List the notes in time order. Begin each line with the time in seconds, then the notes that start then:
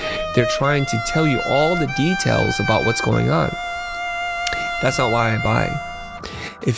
0.00 D#5
0.63 F5
1.87 G5
3.11 F5